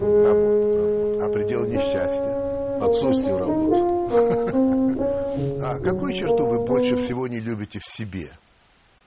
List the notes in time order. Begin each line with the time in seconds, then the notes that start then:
0.00 G#3
1.73 C#4
2.82 A#3
3.02 C4
3.22 C#4
3.47 D#4
3.70 F4
4.10 A#3
4.52 C4
4.98 C#4
5.36 C#3
5.84 F#3
6.25 A#3
6.67 B3